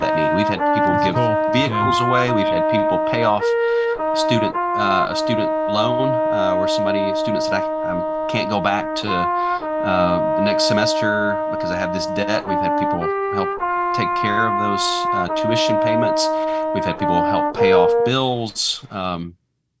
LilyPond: \new Staff \with { instrumentName = "trombone" } { \time 4/4 \tempo 4 = 106 dis'4 d'4 dis'4 f'4 | dis'2 ais'4 dis'4 | f'4 dis'2.~ | dis'1 |
f'4 dis'2.~ | dis'2 d'4 g'4 | f'2. dis'4~ | dis'2 d'4 ais4 | }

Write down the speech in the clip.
that need. We've had people That's give cool. Yeah. vehicles away. We've had people pay off a student uh, a student loan uh, where somebody students that I, I can't go back to uh, the next semester because I have this debt. We've had people help take care of those uh, tuition payments. We've had people help pay off bills. Um,